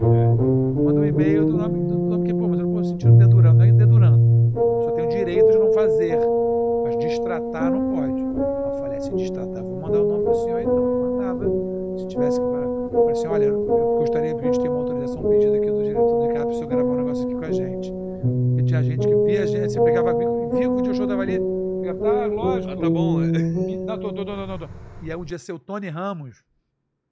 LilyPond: \new Staff \with { instrumentName = "tuba" } { \time 4/4 \tempo 4 = 79 ais,8 c8 d8 dis8 f2 | ais,2 ais4 a4 | ais2 c'4 cis'4 | fis4 gis8 ais8 b4 fis4 |
b4 ais8 gis8 ais4 b4 | gis4 ais4 b4 fis4 | b,4 gis4 ais4 b4 | fis4 gis8 fis8 e4 fis4 | }